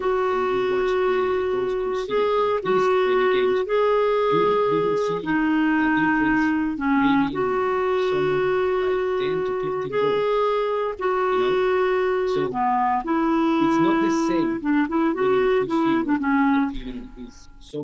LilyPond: \new Staff \with { instrumentName = "clarinet" } { \time 4/4 \tempo 4 = 115 fis'1 | gis'4 fis'2 gis'4~ | gis'2 dis'2~ | dis'4 cis'4 fis'2~ |
fis'2. gis'4~ | gis'4 fis'2. | b4 e'2. | d'8 e'8 fis'4 e'8. d'16 cis'4 | }